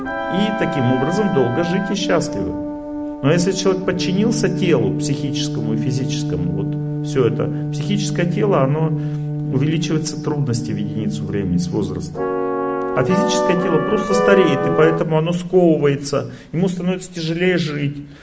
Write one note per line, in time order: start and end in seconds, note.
0.00 1.97 C#4
0.00 1.97 E4
0.00 12.10 A4
0.00 1.95 G5
1.95 3.91 D4
1.95 12.13 D4
1.95 13.08 F#5
3.91 12.14 D3
12.14 13.09 A#3
12.14 13.08 C#4
12.14 14.07 F#4
13.08 14.06 B3
13.08 13.56 D4
13.08 15.01 D5
13.58 14.07 C#4
14.07 14.59 G#3
14.07 15.01 B3
14.07 14.55 B4
14.55 15.01 E3
14.55 15.01 G#4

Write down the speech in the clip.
и таким образом долго жить и счастливо. Но если человек подчинился телу, психическому и физическому, вот все это, психическое тело, оно увеличиваются трудности в единицу времени с возрастом. А физическое тело просто стареет, и поэтому оно сковывается, ему становится тяжелее жить.